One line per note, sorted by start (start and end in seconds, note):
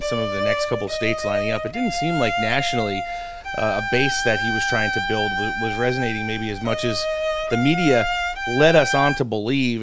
0.00 0.86 D5
0.87 1.72 D#5
1.72 3.43 F5
3.43 6.65 G5
6.65 7.50 D#5
7.50 8.35 F5
8.35 9.20 G5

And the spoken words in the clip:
some of the next couple states lining up, it didn't seem like nationally uh, a base that he was trying to build was, was, resonating maybe as much as the media led us on to believe.